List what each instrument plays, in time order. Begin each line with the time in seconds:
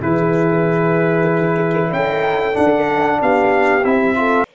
0.00 tuba E3, trombone E4, horn G#4, trumpet B4
1.92 tuba C#4, horn A4, trumpet G5
2.53 trombone D4, tuba D4, trumpet F#5
3.21 tuba B3, horn G4, trumpet F5
3.83 tuba C4, trombone E4, trumpet E5
4.15 trombone F4, horn A4